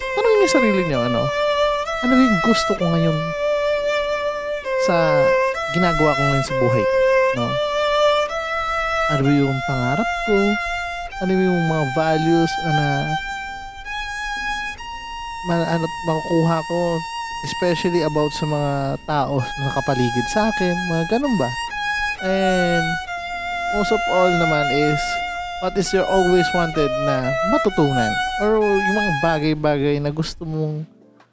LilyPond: \new Staff \with { instrumentName = "violin" } { \time 4/4 \tempo 4 = 65 c''4 d''4 e''4 d''4~ | d''4 c''4 e''4 c''4 | d''4 e''4 f''2 | g''2. gis''4 |
ais''1~ | ais''4 gis''2 ais''8 gis''8 | fis''4 f''2. | fis''4 dis''8 e''8 fis''4 gis''4 | }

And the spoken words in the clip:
tanongin niyo sarili niyo, ano? Ano yung gusto ko ngayon sa ginagawa ko ngayon sa buhay ko, no? Ano yung pangarap ko? ano yung mga values na ma, ano, makukuha ko especially about sa mga tao na nakapaligid sa akin, mga ganun ba? And most of all naman is what is your always wanted na matutunan or yung mga bagay-bagay na gusto mong